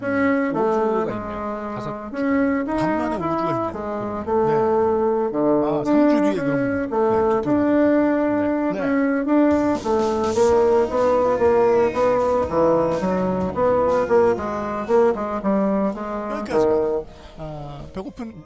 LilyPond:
\new Staff \with { instrumentName = "bassoon" } { \time 4/4 \tempo 4 = 113 cis'4 a4 gis2 | cis'4 dis'4 e'4 gis4 | a2 d4 d'4 | cis'4 a4 d'2~ |
d'8 cis'4 d'4 a4 ais8~ | ais8 b4 ais4 b4 e8~ | e8 fis4 b4 ais8 gis4 | ais8 gis8 g4 gis4 dis4 | }